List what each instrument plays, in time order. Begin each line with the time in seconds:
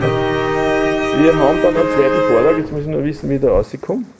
0.00 double bass D#3, cello D#4, trumpet G4, violin D#5
1.74 double bass G#3, trumpet G#4, violin C5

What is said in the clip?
Ne? Wir haben dann einen zweiten Vortrag, jetzt muss ich nur wissen, wie ich da rauskomme.